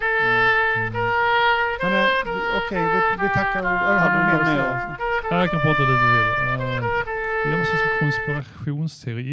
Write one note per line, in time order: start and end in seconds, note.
0.00 0.90 A4
0.93 1.79 A#4
1.79 2.24 C5
2.25 2.70 A#4
2.74 3.17 A4
3.17 3.62 G4
3.62 4.98 F4
4.99 5.21 A#4
5.23 5.45 A4
5.45 6.58 D5
6.58 6.81 C5
6.81 7.03 A#4
7.06 8.40 A4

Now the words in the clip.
Nej. Mm. Men eh, okej, vi, vi tackar. Har, Har du du mer mer? att säga? Ja, jag kan prata lite till. Uh, ja, vad så konspirationsteori?